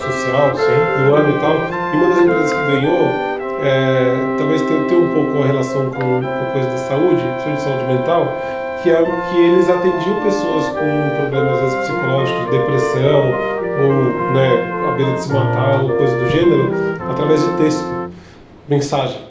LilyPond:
<<
  \new Staff \with { instrumentName = "trumpet" } { \time 4/4 \tempo 4 = 106 e''4 f''4 g''4 a''4 | f''4 g''4 e''2~ | e''2~ e''8 f''8 g''4~ | g''1 |
a''2. g''4 | f''4. dis''8 d''4 dis''4 | d''8 c''2~ c''8 ais'4 | d''4 c''8 ais'8 a'2 | }
  \new Staff \with { instrumentName = "horn" } { \time 4/4 c''1~ | c''4 g'2.~ | g'2 c''8 b'8 c''4~ | c''1~ |
c''2 d''2 | c''4 ais'8 a'8 ais'2~ | ais'2 a'4 f'4~ | f'4 g'4 f'2 | }
  \new Staff \with { instrumentName = "trombone" } { \time 4/4 g'4 a'4 g'4 f'4 | c'4 d'4 c'2~ | c'2~ c'8 d'8 e'4~ | e'1 |
f'2. g'4 | c'4 f'2 dis'8 f'8 | g'4 f'4. dis'8 d'4 | ais4 g4 c'2 | }
  \new Staff \with { instrumentName = "tuba" } { \time 4/4 c'4 a8 g8 f8 e8 f8 g8 | a4 b4 c'2~ | c'1~ | c'1 |
f4 f'8 e'8 d'8 c'8 ais4 | a8 g8 f4 ais8 a8 g4 | f8 dis8 f2 ais,4 | ais4 e4 f2 | }
>>